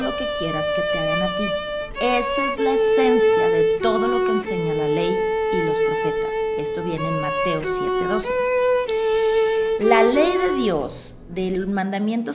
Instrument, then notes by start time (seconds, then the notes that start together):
violin
0.00 D5
1.95 C#5
2.57 A4
3.80 F#4
4.45 A4
6.96 C#5
7.63 F#4
8.23 B4
8.86 A4
9.82 G4
10.13 F#4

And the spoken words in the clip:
lo que quieras que te hagan a ti. Esa es la esencia de todo lo que enseña la ley y los profetas. Esto viene en Mateo 7:12. La ley de Dios del mandamiento